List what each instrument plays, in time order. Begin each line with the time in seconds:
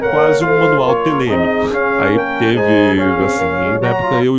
0.00 tuba A#3, trombone A#4, horn C#5, trumpet F#5
0.40 tuba A3, trombone F4, horn C5, trumpet F5
0.83 tuba A#3, horn A#4, trumpet C#5
1.29 tuba C4, trombone D#4, horn G#4, trumpet D#5
1.69 tuba C#4, trombone C#4, trumpet F5
2.12 tuba A#3, horn A#4, trumpet G5
2.53 tuba G#3, trombone D#4, horn C5, trumpet G#5
2.96 tuba C#4, trombone C#4, horn G#4, trumpet F5
3.18 tuba C4
3.37 tuba A#3, horn C#5
3.64 tuba G#3
3.79 tuba F#3, trombone F#4, trumpet A#5
4.02 trombone F4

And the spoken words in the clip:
quase um manual telêmico. Aí teve, assim, e na época eu